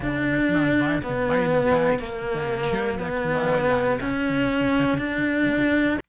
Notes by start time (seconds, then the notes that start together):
0.02 D4
1.02 B3
2.00 A#3
2.99 B3
4.00 C#4
4.98 D4